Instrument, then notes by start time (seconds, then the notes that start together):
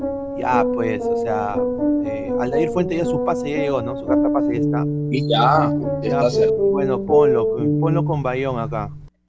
tuba
0.00 C#4
0.52 B3
0.99 A#3
1.54 B3
1.78 D4
2.03 C#4
2.27 B3
2.51 A#3
2.77 F#3
3.02 B3
3.54 C#4
4.07 D4
4.53 D3
5.54 D4
5.82 C#4
6.05 B3
6.33 A3
6.57 G3
7.08 A3
7.57 D3